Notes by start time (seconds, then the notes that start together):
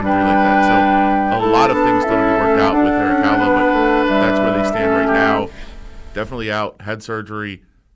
0.00 G3 D4 B4 G5
1.37 A3 E4 A4 A5
1.70 B3 D4
2.02 C#4 E4 E5
2.40 A3 C#4
2.70 D4 F#5
3.07 C#4
3.38 B3 B4
3.72 A3
4.08 G3 E5
4.72 A3 C#4 A4
5.06 G4